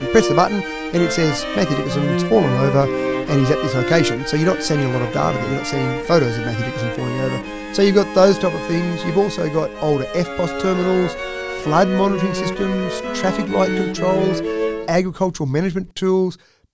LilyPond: <<
  \new Staff \with { instrumentName = "violin" } { \time 4/4 \tempo 4 = 129 d''4 g''4 f''4 dis''4 | d''2 c''4 dis''4 | f''4 g''2 f''4~ | f''4 g''2 ais''4 |
gis''1~ | gis''4 dis''4 f''2 | fis''4 dis''4 cis''4 dis''4 | e''4 fis''4 e''8 d''8 cis''4 | }
  \new Staff \with { instrumentName = "violin" } { \time 4/4 ais'2 c''8 d''4 c''8~ | c''4 b'4 g'4 c''4~ | c''8 ais'4. c''2 | ais'2 c''4 cis''4 |
c''1~ | c''2 cis''2~ | cis''4. b'4 ais'8 b'4~ | b'4 a'4 gis'4 a'4 | }
  \new Staff \with { instrumentName = "viola" } { \time 4/4 f'4 dis'4. d'8 dis'8 g'8 | gis'8 f'8 d'8 g'8 dis'4 g'4 | f'4 dis'2. | d'4 dis'2.~ |
dis'1~ | dis'4 gis'2. | fis'1 | b8 cis'8 dis'4 e'2 | }
  \new Staff \with { instrumentName = "cello" } { \time 4/4 ais4 dis'4 a8 b8 c'4 | f4 g4 c4 c'4 | d'4 dis'8 d'8 c'8 ais8 gis4 | ais4 dis'8 d'8 c'8 ais8 gis8 g8 |
gis1~ | gis2 cis'4 b4 | ais4 b4 fis4 b8 a8 | gis4 fis4 e4 a4 | }
>>